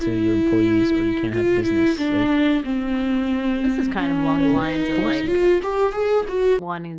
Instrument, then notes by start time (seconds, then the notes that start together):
viola
0.00 E4
1.32 F4
1.63 E4
1.97 D4
2.64 C4
3.98 C#4
4.62 D#4
5.27 F4
5.62 G4
5.92 G#4
6.28 F#4